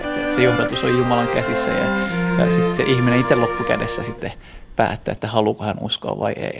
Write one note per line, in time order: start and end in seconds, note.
0.00 0.69 B3
0.00 0.69 D4
0.00 0.69 D5
0.00 0.34 G5
0.34 0.68 F5
0.69 1.03 C4
0.69 1.38 G4
0.69 2.08 C5
0.69 1.40 D#5
1.03 1.37 A#3
1.38 1.72 A3
1.38 2.08 C4
1.38 2.43 F5
1.73 2.08 G3
2.08 2.77 F3
2.08 4.15 F4
2.08 2.41 A#4
2.41 2.76 A4
2.41 2.77 D#5
2.77 4.18 A#3
2.77 4.17 A#4
2.77 4.15 D5